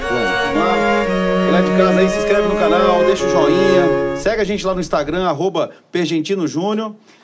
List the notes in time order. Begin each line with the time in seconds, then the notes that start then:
0.00 A#3 A#4 C#5 F#5
0.53 G#3 F5
1.06 F#3 D#5
2.11 G#3 G#4
2.66 C5
2.92 F#4
3.17 C#3 F4 G#4 C#5